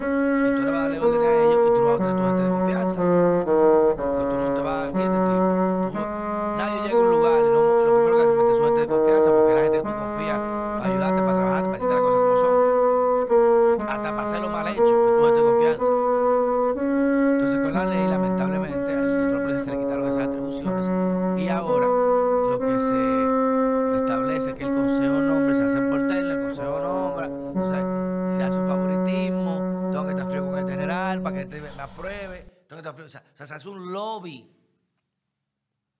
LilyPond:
\new Staff \with { instrumentName = "bassoon" } { \time 4/4 \tempo 4 = 61 cis'4 ais4 fis4 f8 dis8 | cis4 fis4 gis4 ais4~ | ais4 dis4 gis4 fis4 | b4. ais8 gis4 ais4 |
b4 cis'4 fis4 cis'4 | cis4 fis4 b4 c'4~ | c'4 cis'2 cis4 | fis1 | }